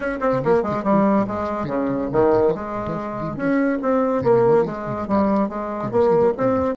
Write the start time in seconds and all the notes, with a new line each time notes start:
0.00 C#4
0.20 C4
0.44 A#3
0.62 G#3
0.83 G3
1.27 G#3
1.67 C#3
2.12 D#3
2.54 G#3
3.36 C#4
3.81 C4
4.23 A#3
4.65 G#3
5.07 G3
5.49 G#3
5.91 A#3
6.37 C4